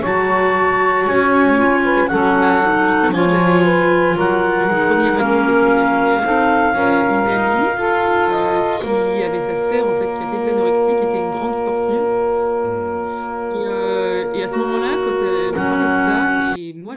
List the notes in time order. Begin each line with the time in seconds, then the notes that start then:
0.00 F#3 F#4 C#5 A5
1.06 C#4 G#5
1.56 F4
1.84 B4
2.07 F#3 C#4 A4 F#5
2.61 D#4
3.12 F3 F4 C#5 G#5
3.63 B4
4.15 F#3 A#4 F#5
4.67 G#3 D#4
5.19 A#3 C#4 F5
6.22 C4 D#4 A4
6.74 C#4 F4 A#4
7.27 D#4
7.76 F4 A4
8.31 D#5
8.82 A#3 A#4 C#5
14.50 F#4
15.54 F#3 C#4 F#5